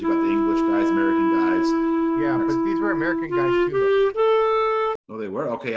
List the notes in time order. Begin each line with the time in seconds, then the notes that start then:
0.00 E4
3.28 F4
3.70 G4
4.14 A4